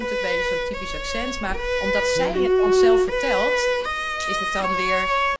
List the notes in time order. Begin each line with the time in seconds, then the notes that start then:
0.00 B4
0.73 C#5
1.54 B4
2.33 F#4
3.08 B4
3.84 D#5
4.63 C#5